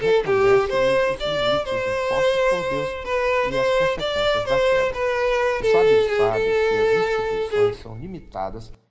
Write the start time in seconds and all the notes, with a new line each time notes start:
0.00 A4
0.25 G4
0.69 C5
1.19 D5
1.65 C5
3.04 B4
3.50 C5
3.99 D5
4.45 C5
4.93 B4
5.61 A4
6.08 G#4
6.32 A4
7.50 G#4